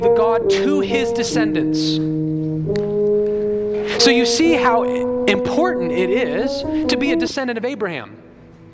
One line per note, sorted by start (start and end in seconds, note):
0.00 0.44 A#3
0.44 0.88 G3
0.90 1.30 A#3
1.30 2.62 D#3
2.67 3.97 G#3
3.97 4.41 A#3
4.44 6.41 B3
6.41 6.63 C#4
6.63 6.84 D#4
6.84 7.05 B3
7.05 7.27 E4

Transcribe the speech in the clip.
the God to his descendants. So, you see how important it is to be a descendant of Abraham.